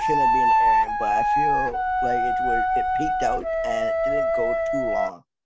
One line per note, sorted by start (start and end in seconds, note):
0.00 0.85 A5
0.85 1.70 G#5
1.71 3.40 F#5
3.42 5.09 E5